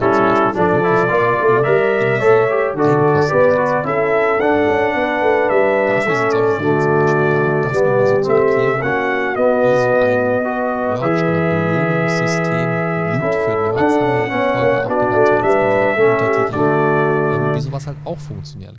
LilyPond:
<<
  \new Staff \with { instrumentName = "trumpet" } { \time 4/4 \tempo 4 = 109 a'4 d''2 e''4~ | e''4 d''2 e''4 | fis''2 e''4. d''8~ | d''2. e''4 |
fis''4 dis''2. | e''1~ | e''4 fis''2 d''4 | e''2 d''2 | }
  \new Staff \with { instrumentName = "horn" } { \time 4/4 e'4 a'4 d''2 | cis''4 a'4 b'4 a'4~ | a'4 b'2 a'4 | fis'2 g'2 |
fis'2. b'4~ | b'1 | a'2 cis''4 fis'4 | b'4 a'8 g'8 fis'2 | }
  \new Staff \with { instrumentName = "trombone" } { \time 4/4 cis'4 d'8 e'8 f'4 ais'4 | a'8 g'8 fis'4 g'8 fis'8 e'4 | d'2. cis'4 | a2 b4 c'4 |
cis'4 b2 fis'4 | gis'1 | e'4 d'4 cis'4 d'4~ | d'4 cis'4 a2 | }
  \new Staff \with { instrumentName = "tuba" } { \time 4/4 g4 f4 ais8 a8 g4 | a4 d4 b4 cis'4 | d'8 cis'8 b8 a8 g4 a4 | d2 g4 a4 |
ais4 b2. | e1 | cis'4 d'8 cis'8 b8 ais8 b8 a8 | g4 a4 d2 | }
>>